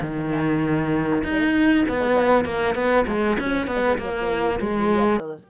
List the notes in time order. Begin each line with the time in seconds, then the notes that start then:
0.00 D#3
1.23 D#4
1.88 B3
2.45 A#3
2.74 B3
3.06 G#3
3.39 C#4
3.67 B3
3.98 A#3
4.59 G#3